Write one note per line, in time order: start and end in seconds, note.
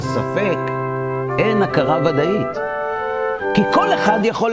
0.00 1.71 C3
0.00 1.27 E4
0.00 1.68 G4
0.00 1.28 C5
1.27 1.67 F4
1.27 1.70 D5
1.67 2.13 C4
1.67 2.52 G4
1.67 2.11 C5
1.67 2.55 E5
2.15 2.54 B3
2.15 2.54 E5
2.54 3.38 A3
2.54 3.39 A4
2.54 2.96 D5
2.54 3.39 F#5
2.97 3.38 C5
3.38 3.81 G3
3.38 4.22 D4
3.38 4.22 B4
3.38 4.22 G5
3.81 4.22 F3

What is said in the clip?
ספק, אין הכרה ודאית. כי כל אחד יכול